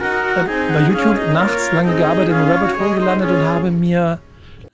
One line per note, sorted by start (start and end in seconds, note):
0.00 0.48 D#4
0.00 0.46 F#4
0.00 0.46 A#4
0.00 0.47 F#5
0.46 0.94 C4
0.46 0.92 D#4
0.46 1.38 G#4
0.46 0.68 G#5
0.68 0.91 F#5
0.93 1.16 C#4
0.93 1.38 C#4
0.93 1.15 F5
1.15 1.38 D#4
1.15 1.37 D#5
1.37 1.82 A#3
1.37 1.84 F4
1.37 1.84 A#4
1.37 1.83 C#5
1.82 2.28 C4
1.82 2.30 D#4
1.82 2.53 G#4
1.82 2.29 D#5
2.29 2.76 C#4
2.29 2.64 F4
2.29 2.75 F5
2.53 2.99 C#5
2.64 2.74 F#4
2.74 3.20 G#3
2.74 2.97 G#4
2.74 3.21 D#5
2.97 3.20 D#4
2.97 3.22 C5
3.20 3.66 C#4
3.20 3.65 F4
3.20 3.68 G#4
3.20 3.67 C#5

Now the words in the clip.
äh, bei YouTube nachts lange gearbeitet, im Rabbit Hole gelandet und habe mir